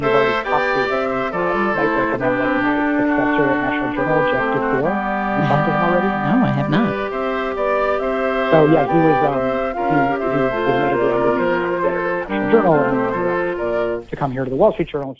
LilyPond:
<<
  \new Staff \with { instrumentName = "flute" } { \time 4/4 \tempo 4 = 137 e''4 g''4 e''4 d''4 | c''4 b'4 a'2~ | a'4 b'4 c''4 d''4~ | d''1~ |
d''16 e''4 d''4 e''4. f''16~ | f''16 g''4 e''4 f''4 e''8.~ | e''16 f''8. d''4 c''2 | ais'4 c''2 d''4 | }
  \new Staff \with { instrumentName = "oboe" } { \time 4/4 c''4 d''4. c''8 a'4~ | a'4 g'2 fis'4~ | fis'4 g'4. fis'8 g'4~ | g'2.~ g'16 b'8.~ |
b'16 c''4 d''4 c''4.~ c''16~ | c''16 d''4 c''4 ais'4 c''8.~ | c''4. ais'4. a'4 | g'4 f'8 g'8 a'4 ais'4 | }
  \new Staff \with { instrumentName = "clarinet" } { \time 4/4 a'4 g'2 f'4 | e'4 d'2.~ | d'2 c'4 b4~ | b2.~ b16 g'8.~ |
g'1~ | g'2~ g'16 f'8. g'4 | f'1 | d'4 c'4 f'2 | }
  \new Staff \with { instrumentName = "bassoon" } { \time 4/4 a4 b4 c'4 f8 g8 | a4 b8 c'8 d'2~ | d'4 b4 a4 g4~ | g1~ |
g16 c'4 b4 c'4.~ c'16~ | c'16 b4 c'4 cis'4 c'8. | a4 ais4 f2 | g4 a4 f4 ais,4 | }
>>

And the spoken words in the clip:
you've already talked to, but I might recommend like my successor at National Journal, Jeff Dufour. Have you I talked have, to him already? No, I have not. So yeah, he was um, he he was an editor under me when I was the editor of National Journal, and then when I left to come here to the Wall Street Journal,